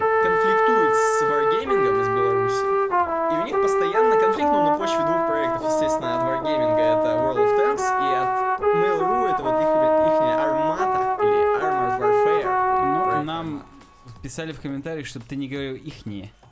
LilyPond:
\new Staff \with { instrumentName = "trombone" } { \time 4/4 \tempo 4 = 145 a'1 | g'2. f'8 e'8~ | e'8 g'4 a'4 d'4 e'8~ | e'4. dis'4 e'4 dis'8~ |
dis'4.~ dis'16 gis'4 fis'4~ fis'16~ | fis'8. gis'4 fis'4 dis'4~ dis'16~ | dis'2 fis'4 gis'4 | fis'4 gis'4 fis'2 | }